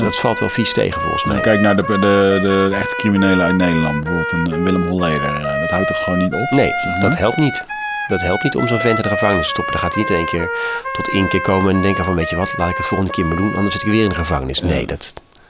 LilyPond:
\new Staff \with { instrumentName = "trumpet" } { \time 4/4 \tempo 4 = 133 b'2 cis''4 dis''4 | cis''4 dis''8 cis''8 b'4 ais'4 | b'4 ais'4 gis'4 cis''4 | dis''2 f''2 |
fis''4 gis''4 fis''4 e''4 | dis''4 cis''4 c''4 ais'4 | c''2 cis''4 dis''8 cis''8 | c''4 cis''2. | }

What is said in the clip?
dat valt wel vies tegen volgens mij. Kijk naar de, de, de, de echte criminelen uit Nederland. Bijvoorbeeld een eh, Willem Holleder. Dat houdt toch gewoon niet op? Nee, zeg maar? dat helpt niet. Dat helpt niet om zo'n vent in de gevangenis te stoppen. Dan gaat hij niet in één keer tot één keer komen en denken van... weet je wat, laat ik het volgende keer maar doen, anders zit ik weer in de gevangenis. Nee, dat...